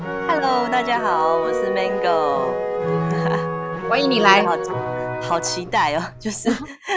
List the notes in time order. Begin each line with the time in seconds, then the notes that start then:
0.00 F#3 C#4 A#4 F#5
0.48 E5
0.94 B3 F#4 D#5
1.41 A#3
1.87 G#3 G#4
2.35 F#3
2.82 E3 C#5
3.75 F#3 A#3 F#4
4.70 B2 D#4 B4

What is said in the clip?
Hello，大家好，我是 Mango。欢迎你来，好好期待哦！就是